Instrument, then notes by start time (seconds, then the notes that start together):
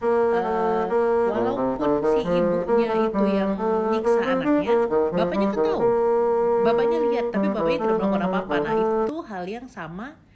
bassoon
0.01 A#3
0.42 A3
0.89 A#3
1.33 A#2
1.55 C3
1.79 D3
2.01 D#3
2.23 F3
2.66 A#3
2.86 A3
3.13 G3
3.57 A3
4.03 A#3
4.23 C4
4.43 D4
4.65 A#3
4.89 D#3
5.11 F3
5.33 G3
5.54 D#3
5.78 A#3
7.33 G3
7.57 E3
7.78 A3
7.99 G3
8.21 F#3
8.48 D3
8.65 A3